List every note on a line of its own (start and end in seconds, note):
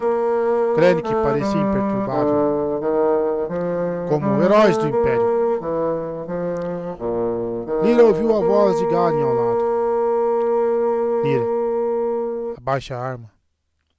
0.00 1.02 A#3
1.02 1.37 A3
1.39 2.08 G3
2.10 2.80 D3
2.80 3.48 D#3
3.48 4.18 F3
4.20 4.55 G3
4.55 4.90 A3
4.90 5.59 A#3
5.59 6.26 E3
6.26 6.96 F3
6.98 7.66 A#2
7.66 8.36 D#3
8.39 12.55 A#3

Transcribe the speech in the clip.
Krennic parecia imperturbável, como heróis do Império. Lira ouviu a voz de Galen ao lado. Lira, abaixa a arma.